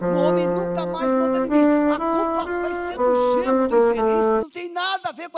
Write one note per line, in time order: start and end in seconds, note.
0.00 0.98 F3
0.98 1.47 C4
1.48 1.97 D4
1.97 2.45 E4
2.45 2.94 F4
2.96 3.44 B3
3.44 3.69 C4
3.70 3.95 A#3
3.95 4.43 A3